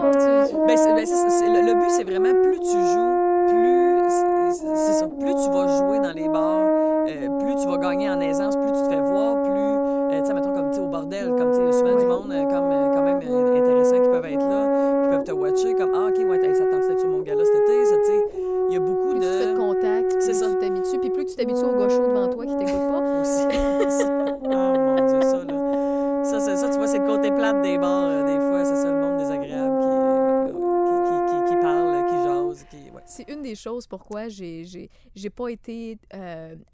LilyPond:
\new Staff \with { instrumentName = "horn" } { \time 4/4 \tempo 4 = 59 cis'8 dis'8 f'4 fis'8 f'4.~ | f'8 dis'8 cis'4 dis'4 cis'4~ | cis'2. b4 | cis'4 b4 cis'4 fis'4~ |
fis'4 gis'4 fis'2~ | fis'4 b4 cis'2 | c'4 cis'2.~ | cis'4 c'4 f'2 | }